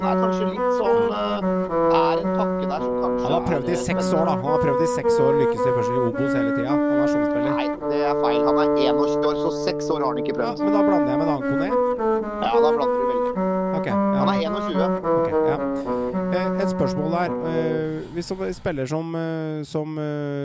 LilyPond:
\new Staff \with { instrumentName = "bassoon" } { \time 4/4 \tempo 4 = 108 fis4 b8 ais8 gis8 fis8 e4 | fis4 b,2 fis4 | b4 ais4 b4 cis'4 | d'2 d2~ |
d2. d'4~ | d'8 cis'8 b8 a8 gis8 ais8 b4 | fis4 g4 gis8 fis8 e8 dis8 | cis8 b,8 fis2 b,4 | }